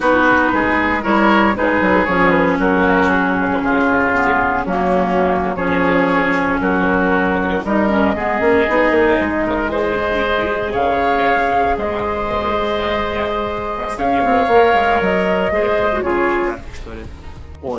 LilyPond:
<<
  \new Staff \with { instrumentName = "flute" } { \time 4/4 \tempo 4 = 116 b'2 cis''4 b'4 | cis''8 b'8 ais'4 gis'2~ | gis'4 fis'4.~ fis'16 cis''4~ cis''16~ | cis''8. ais'2 dis''4~ dis''16~ |
dis''1~ | dis''8. f''2 dis''4~ dis''16~ | dis''2. f''4~ | f''4 dis''2 cis''4 | }
  \new Staff \with { instrumentName = "oboe" } { \time 4/4 fis'4 gis'4 ais'4 gis'4~ | gis'4 fis'2 f'4~ | f'4 cis'4.~ cis'16 gis'4~ gis'16~ | gis'8. fis'2 ais'4 gis'16~ |
gis'2~ gis'16 ais'8 c''4~ c''16~ | c''8. cis''2 c''4~ c''16~ | c''2. cis''4~ | cis''2 c''4 gis'4 | }
  \new Staff \with { instrumentName = "clarinet" } { \time 4/4 dis'2 e'4 dis'4 | cis'1 | b4 ais4.~ ais16 cis'4~ cis'16~ | cis'2~ cis'8. dis'8 cis'8 b16~ |
b16 cis'8 dis'2 gis'4~ gis'16~ | gis'1~ | gis'1 | ais'2 gis'8. fis'16 f'4 | }
  \new Staff \with { instrumentName = "bassoon" } { \time 4/4 b4 gis4 g4 gis8 fis8 | f4 fis2 cis4~ | cis4 fis4.~ fis16 f4~ f16~ | f8. fis2 g4 gis16~ |
gis16 ais8 b8 ais8 gis2~ gis16~ | gis8. cis2 gis4~ gis16~ | gis2. cis'8 c'8 | ais8 gis8 fis4 gis4 cis4 | }
>>